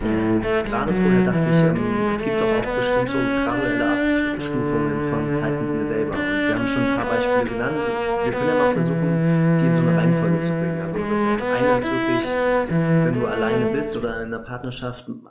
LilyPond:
\new Staff \with { instrumentName = "cello" } { \time 4/4 \tempo 4 = 137 a,4 a8 gis8 fis4 e4 | gis4 a4 b4 cis'4 | d'2 d2~ | d2 d'4 cis'4 |
b4 ais2 b4 | e1~ | e4 gis4 b4 e'4 | b4 e4 a2 | }